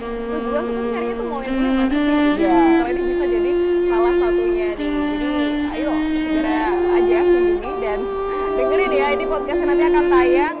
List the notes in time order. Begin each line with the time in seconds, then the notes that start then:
0.00 A#3
1.46 C4
1.90 D4
2.37 E4
2.85 F4
4.77 D4
5.72 D#4
6.64 F4
7.63 G4
9.50 F4